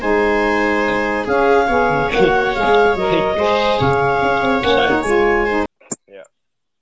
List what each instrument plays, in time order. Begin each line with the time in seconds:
0.00 tuba G#3, saxophone D#4, viola C5, clarinet G#5
1.24 saxophone C#4, tuba C#4, viola G#4, clarinet F5
1.67 tuba B3, saxophone G#4, viola C#5
2.12 tuba A#3, saxophone F#4, clarinet F#5
2.54 tuba G#3, saxophone G#4, clarinet F5
2.95 tuba F#3, saxophone A#4, clarinet D#5
3.35 tuba G#3, saxophone G#4, viola C5
3.79 tuba C#3, viola C#5, clarinet F5
4.21 tuba C#4
4.41 tuba C4
4.60 tuba A#3, saxophone C#4, clarinet F#5
4.85 saxophone D#4
5.01 tuba G#3, saxophone F4, clarinet G#5
5.45 saxophone D#4, viola C5